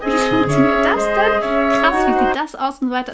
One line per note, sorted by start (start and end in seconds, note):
0.00 0.49 C4
0.00 1.89 G#4
0.00 0.47 D#5
0.00 0.47 G#5
0.47 0.94 C#4
0.47 0.94 C#5
0.47 0.95 E5
0.94 1.41 G#3
0.94 1.41 C5
0.94 1.41 D#5
1.41 1.90 C#4
1.41 2.11 C#5
1.41 1.88 E5
1.88 2.35 D#4
1.88 2.35 F#4
1.88 2.35 F#5
2.15 2.35 C5